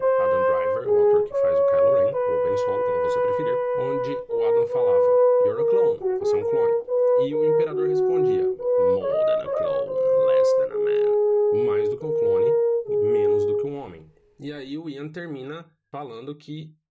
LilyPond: \new Staff \with { instrumentName = "horn" } { \time 4/4 \tempo 4 = 140 c''2 gis'4 cis''4~ | cis''4 b'2.~ | b'2 ais'4 b'4~ | b'4 ais'4 fis'8 gis'8 ais'4 |
b'4 ais'4 fis'2 | b'4 cis''16 dis''8. cis''16 dis''16 cis''8 c''4~ | c''4 gis'2. | ais'2 gis'2 | }